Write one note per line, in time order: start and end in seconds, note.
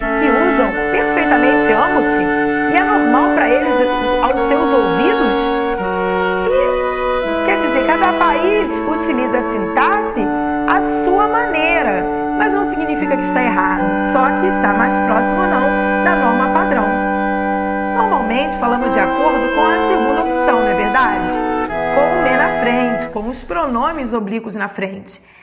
0.00 0.72 A3
0.00 0.70 C#4
0.00 3.60 A4
0.00 0.71 E5
0.70 2.88 D3
0.70 4.31 D4
0.70 6.49 F#5
2.91 3.61 D4
3.60 4.33 B3
3.60 4.32 B4
4.32 5.78 A#3
4.32 5.77 C#4
4.32 5.77 C#5
5.77 6.50 F#3
5.77 7.22 F#4
5.77 6.49 A#4
6.49 7.24 B3
6.49 8.67 B4
6.49 7.20 D#5
7.20 8.66 G#3
7.20 10.11 E4
7.20 8.65 E5
8.66 10.11 A3
8.66 13.74 A4
8.66 10.13 C#5
10.13 12.98 D3
10.13 18.80 D4
10.13 13.02 F#5
12.98 13.70 F#3
12.98 13.73 A5
13.73 18.77 G3
13.73 18.79 B4
13.73 19.52 G5
18.77 19.13 C4
18.77 20.97 E4
18.77 20.24 C5
19.15 19.51 B3
19.52 20.23 A3
19.52 21.67 F#5
20.23 20.95 B3
20.23 21.32 B4
20.95 21.68 B2
20.95 21.70 D#4
21.33 21.68 A4
21.67 23.14 E3
21.67 23.16 B3
21.67 23.12 G#4
21.67 23.12 E5